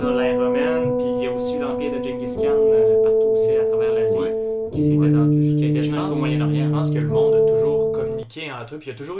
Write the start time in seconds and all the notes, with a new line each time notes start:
0.00 B3
2.36 A3
4.74 D3
7.09 A3